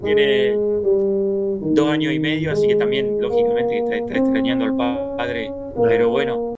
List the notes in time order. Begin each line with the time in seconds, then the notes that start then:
0.01 G#3
0.83 G3
1.61 D#3
2.50 G#3
3.29 A#3
4.12 C4
4.91 C#4
5.75 A#3